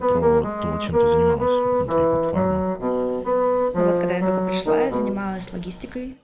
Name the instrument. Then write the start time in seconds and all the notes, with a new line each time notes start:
bassoon
0.00 B3
0.20 A#3
0.42 G#3
0.92 A#3
1.37 B3
1.87 E3
2.34 F#3
2.78 B2
3.24 B3
3.74 F3
4.19 F#3
4.64 D#3
4.90 B2